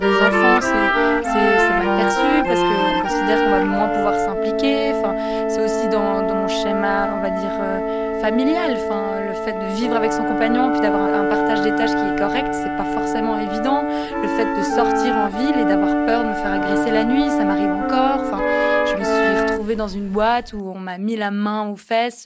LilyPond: <<
  \new Staff \with { instrumentName = "flute" } { \time 4/4 \tempo 4 = 98 d''4 e''4 f''4 g''4 | a''4 g''4 f''4 e''4~ | e''1~ | e''1 |
fis''1~ | fis''2. a''4 | g''4 fis''2.~ | fis''2 d''4 e''4 | }
  \new Staff \with { instrumentName = "oboe" } { \time 4/4 ais'8 a'8 g'4 a'4 ais'4 | c''4 ais'4 a'2~ | a'1~ | a'1~ |
a'1~ | a'1~ | a'1~ | a'2 gis'4 a'4 | }
  \new Staff \with { instrumentName = "clarinet" } { \time 4/4 g'8 f'8 e'8 d'8 c'8 f'4 e'8 | f'8 dis'8 d'2 cis'4~ | cis'1~ | cis'1 |
d'1~ | d'2. e'8. d'16 | cis'4 d'2.~ | d'2. cis'4 | }
  \new Staff \with { instrumentName = "bassoon" } { \time 4/4 g4 c'8 ais8 a4 g8 c'8 | f4 ais4 d4 a4~ | a1~ | a1 |
d1~ | d2 d'4 cis'4 | a4 d'2 d4 | d'4 c'4 b4 a4 | }
>>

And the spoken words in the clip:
des enfants, c'est c'est c'est mal perçu parce que on considère qu'on va moins pouvoir s'impliquer. Enfin, c'est aussi dans dans mon schéma, on va dire euh, familial. Enfin, le fait de vivre avec son compagnon puis d'avoir un, partage des tâches qui est correct, c'est pas forcément évident. Le fait de sortir en ville et d'avoir peur de me faire agresser la nuit, ça m'arrive encore. Enfin, je me suis retrouvée dans une boîte où on m'a mis la main aux fesses.